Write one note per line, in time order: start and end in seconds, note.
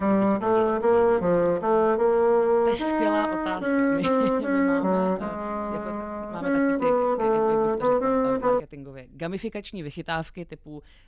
0.00 0.39 G3
0.40 0.80 A3
0.81 1.20 A#3
1.20 1.60 F3
1.61 1.97 A3
1.97 2.77 A#3
2.79 3.59 D#4
3.60 4.00 C#4
4.03 4.42 C4
4.42 4.82 C#4
4.82 5.19 F#3
5.19 6.39 G#3
6.40 6.79 C#4
6.79 7.17 B3
7.17 7.77 A3
7.80 8.00 B3
8.00 8.40 C4
8.41 8.60 B3